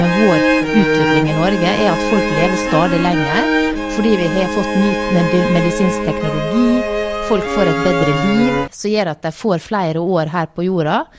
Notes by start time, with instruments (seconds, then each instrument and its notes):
0.00 cello D#4, viola D#4, violin C5 G#5
0.61 cello D#3, violin A#4 G5
1.24 cello G#3, violin C5 G#5
2.65 cello C4
2.81 cello C#4
3.11 cello D#4, violin A#4 G5
3.73 cello G#3, violin C5 G#5
6.19 viola G#4, violin D#5
7.42 cello C#4, violin C#5 F5
8.06 cello C#3
8.37 violin B4